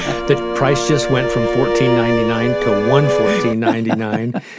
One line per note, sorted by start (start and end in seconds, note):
0.00 2.37 A#3
0.00 1.20 A#3
0.00 1.21 F4
0.00 3.53 D5
1.20 2.36 F4
1.20 2.38 A#4
2.36 3.53 B3
2.36 3.53 G#4
2.36 3.53 D5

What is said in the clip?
The price just went from fourteen ninety nine to one fourteen ninety nine.